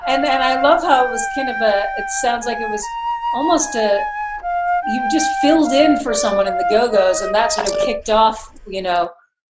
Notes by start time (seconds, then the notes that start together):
0.00 F5
0.83 G5
2.40 G#5
2.81 A#5
3.59 G#5
4.41 F5
4.81 G5
5.62 F5
6.06 D5
6.44 F5
6.87 D#5
7.64 D5